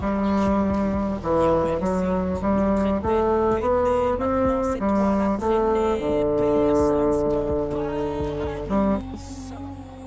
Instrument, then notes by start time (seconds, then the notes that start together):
bassoon
0.00 G3
1.22 E3
1.80 F#3
2.41 G3
3.02 A3
3.60 B3
4.18 C4
4.79 G3
5.39 A3
5.98 D3
8.68 G3